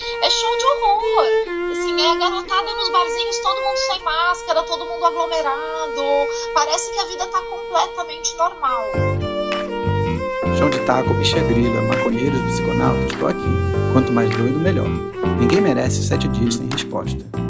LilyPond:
\new Staff \with { instrumentName = "violin" } { \time 4/4 \tempo 4 = 121 ais'2 a'4 f'4~ | f'4 ais'2 c''4 | ais'1~ | ais'1~ |
ais'4. c''4 d''4 ais'8~ | ais'8 c''4. ais'4. c''8~ | c''8 ais'2 g'4.~ | g'2~ g'8 fis'8 g'4 | }